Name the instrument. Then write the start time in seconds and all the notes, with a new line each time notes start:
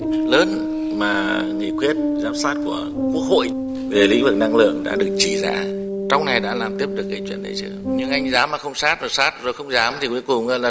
tuba
0.00 D#4
1.95 D4
2.95 C4
3.92 D4
4.89 G3
7.84 C4